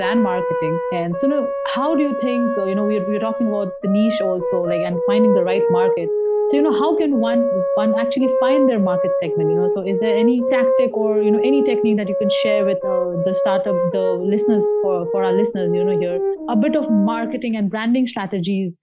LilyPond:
\new Staff \with { instrumentName = "horn" } { \time 4/4 \tempo 4 = 110 b'2 cis''2~ | cis''2. dis''4 | b'8 dis''8 b'4 ais'4 gis'4~ | gis'4 cis''2 c''4 |
cis''4 gis'4 ais'4 c''4 | gis'2 cis''4. c''8 | cis''4 c''8 ais'8 gis'4. ais'8~ | ais'8 gis'4 g'8 dis'2 | }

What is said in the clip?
and marketing, and so you know, how do you think? Uh, you know, we're we're talking about the niche also, like and finding the right market. So you know, how can one one actually find their market segment? You know, so is there any tactic or you know any technique that you can share with uh, the startup, the listeners for for our listeners? You know, here a bit of marketing and branding strategies